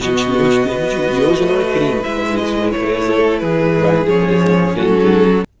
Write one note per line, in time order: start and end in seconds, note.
0.00 0.66 B2
0.00 0.68 B3
0.00 0.68 F#4
0.00 2.03 D#5
0.66 1.34 B3
0.66 2.02 F#4
0.66 3.07 B4
1.35 2.03 A3
2.02 2.74 G#3
2.02 4.06 E4
2.02 2.36 E5
2.36 2.70 D#5
2.71 3.41 A3
2.71 3.38 C#5
3.08 3.42 A4
3.38 4.06 E3
3.38 4.76 G#4
3.38 4.06 B4
4.06 4.74 F3
4.06 5.45 C#4
4.06 4.77 C#5
4.76 5.45 F#3
4.76 5.44 F#4
4.76 5.45 A4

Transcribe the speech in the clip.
gente lê os termos de uso. E hoje não é crime fazer isso. Uma empresa, o Grindr, por exemplo, vender